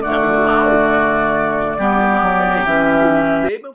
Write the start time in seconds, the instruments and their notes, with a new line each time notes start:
0.00 bassoon D3, clarinet A3, oboe F#4, flute D5
1.77 bassoon G3, clarinet B3, oboe G4
2.21 bassoon F#3
2.65 bassoon E3, clarinet C#4, flute E5